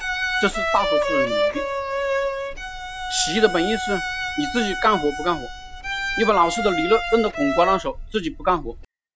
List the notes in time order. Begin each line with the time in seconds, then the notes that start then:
0.00 F#5
0.53 E5
0.78 D5
1.02 C#5
1.27 D5
1.53 C#5
2.56 F#5
5.82 G5
6.31 F5
7.33 E5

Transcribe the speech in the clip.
这是大多数人的毛病。习的本意是你自己干活不干活，你把老师的理论弄得滚瓜烂熟，自己不干活，